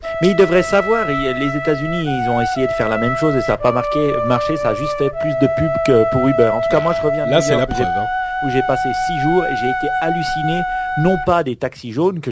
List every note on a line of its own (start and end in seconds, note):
0.02 2.05 E5
2.05 2.55 F#5
2.55 3.57 E5
3.59 5.11 D5
5.11 7.67 E5
7.67 11.26 F#5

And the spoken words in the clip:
Mais ils devraient savoir, les États-Unis, ils ont essayé de faire la même chose et ça n'a pas marqué, marché, ça a juste fait plus de pubs que pour Uber. En tout cas, moi, je reviens Là, c'est la preuve. Hein. Où j'ai passé six jours et j'ai été halluciné, non pas des taxis jaunes que